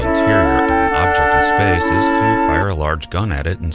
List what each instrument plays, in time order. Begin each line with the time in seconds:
0.00 bassoon C#4, clarinet E4, oboe A4, flute E5
0.44 flute F#5
0.69 flute G5
0.88 clarinet D4, bassoon D4, flute F#5
1.77 bassoon C#4, clarinet E4, flute A5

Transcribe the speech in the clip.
interior of an object in space is to fire a large gun at it and